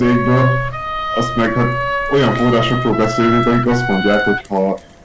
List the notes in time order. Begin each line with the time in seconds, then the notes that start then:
0.00 C#5
0.71 D#5
1.44 C#5
2.18 D#5
2.92 E5
3.68 F#5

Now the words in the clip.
égből, azt meg hát olyan forrásokról beszélünk, akik azt mondják, hogy ha